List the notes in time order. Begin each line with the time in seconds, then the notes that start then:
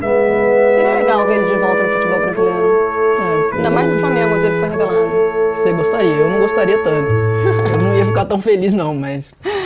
0.00 G#3 B3 B4 E5
1.13 E4 D5
2.35 A3 A4 C#5
3.51 E3 G#4 B4
4.71 A3 A4 C#5
7.07 A2